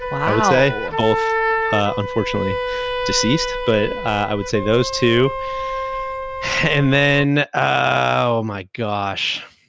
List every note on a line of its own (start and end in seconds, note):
0.00 0.91 B4
0.91 1.82 A4
1.84 4.52 B4
4.52 7.25 C5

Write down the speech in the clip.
Wow. I would say both uh, unfortunately deceased, but uh, I would say those two. And then, oh my gosh,